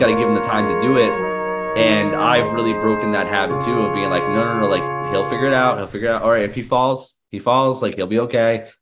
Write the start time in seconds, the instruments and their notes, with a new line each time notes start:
0.00 tuba A#3, trombone F4, horn A#4, trumpet C#5
0.59 tuba G#3
1.15 tuba F#3, trombone D#4
1.75 tuba D#3
2.34 tuba G#3, horn G#4, trumpet C5
3.48 tuba C#3, trombone F4, trumpet C#5